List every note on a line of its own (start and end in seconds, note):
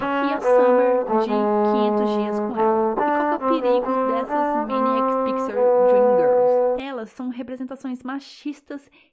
0.00 0.41 C#4
0.42 1.06 B3
1.08 1.27 A3
1.27 2.54 G#3
2.54 2.96 A3
2.98 3.39 D4
3.39 3.60 C4
3.60 3.81 B3
3.84 4.27 C4
4.27 4.67 D4
4.67 5.52 C4
5.52 6.79 B3